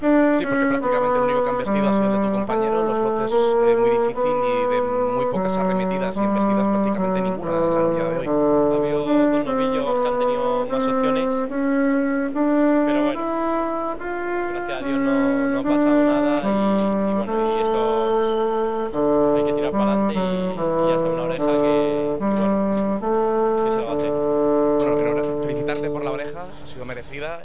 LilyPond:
\new Staff \with { instrumentName = "bassoon" } { \time 4/4 \tempo 4 = 73 d'8 cis'8 b4 g4 a4 | ais4 b4. fis4 g8~ | g8 fis8 e4 d4 d'8 c'8 | b4 c'4 cis'4 d'4 |
e'4 f'4 cis'4 d'4 | g4 a2 d4 | g8 fis8 e4 d4 g4 | a4 d2. | }